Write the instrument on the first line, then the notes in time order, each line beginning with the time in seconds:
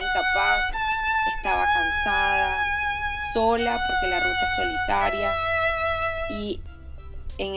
violin
0.00 F#5
0.73 A5
1.43 G#5
3.57 F#5
5.00 E5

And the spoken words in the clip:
incapaz, estaba cansada, sola porque la ruta es solitaria y en